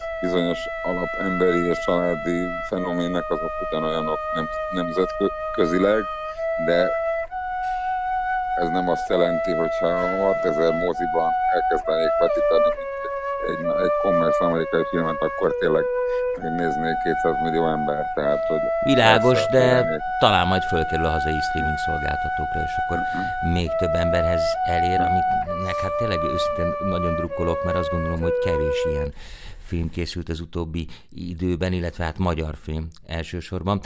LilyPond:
\new Staff \with { instrumentName = "flute" } { \time 4/4 \tempo 4 = 66 e''2. dis''4~ | dis''2. e''4 | fis''2 e''2 | fis''4 e''8 d''8 cis''4 d''4 |
cis''4 b'4 fis''2 | e''2 fis''2~ | fis''2 e''4 fis''4 | d''2 cis''4 b'4 | }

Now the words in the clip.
bizonyos alap emberi és családi fenomének azok ugyanolyanok nem, nemzetközileg, de ez nem azt jelenti, hogyha 6000 moziban elkezdenék vetíteni, mint egy, egy, egy commerce amerikai filmet, akkor tényleg megnézné 200 millió ember, tehát hogy... Világos, de lennék. talán majd fölkerül a hazai streaming szolgáltatókra, és akkor uh-huh. még több emberhez elér, uh-huh. amit hát tényleg őszintén nagyon drukkolok, mert azt gondolom, hogy kevés ilyen film készült az utóbbi időben, illetve hát magyar film elsősorban.